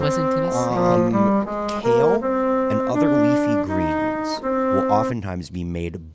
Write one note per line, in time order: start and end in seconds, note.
0.00 0.72 C4
0.74 1.10 F3
1.11 1.45 G3
1.45 1.82 G#3
1.82 2.19 A#3
2.21 2.93 C4
2.93 3.66 D4
3.68 4.41 D#4
4.42 5.12 C4